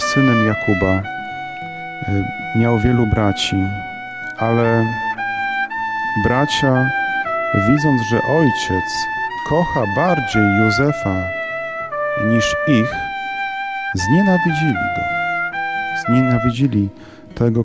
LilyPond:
\new Staff \with { instrumentName = "trumpet" } { \time 4/4 \tempo 4 = 116 d''4 e''4 fis''2~ | fis''1~ | fis''8 g''8 a''4 g''4 a''4~ | a''4 g''4 e''4 a''4~ |
a''2 ais''4 a''8 g''8 | f''4 e''2 d''4~ | d''4 g''2 a''4 | g''8 f''4. g''4 e''4 | }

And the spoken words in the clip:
synem Jakuba. E, miał wielu braci, ale bracia, widząc, że ojciec kocha bardziej Józefa niż ich, znienawidzili go. Znienawidzili tego,